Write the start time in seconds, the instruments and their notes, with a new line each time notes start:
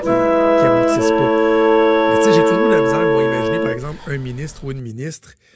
0.00 bassoon G#3, clarinet E4 E5, horn B4
0.96 bassoon A3, horn A4, clarinet C#5